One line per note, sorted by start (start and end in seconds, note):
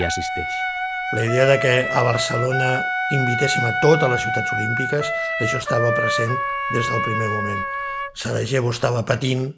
0.00 1.25 F#5
1.26 2.50 E5
2.50 4.99 F#5
4.99 5.62 E5
5.66 6.27 D5
6.27 8.14 C#5